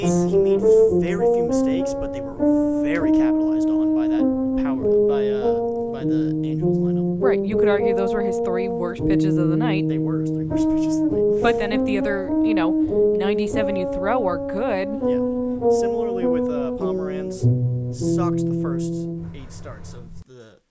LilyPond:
\new Staff \with { instrumentName = "tuba" } { \time 4/4 \tempo 4 = 100 f8 g8 a8 f8 ais8 c'8 cis'4 | d'4 dis'2 c'4 | gis4 ais4 dis4 f4 | g8 gis8 ais2 dis4~ |
dis4. dis'4 gis8 ais8 c'8 | cis'8 dis'4 gis4 cis'4.~ | cis'4 b4 ais4 b4 | fis4 b,4 e2 | }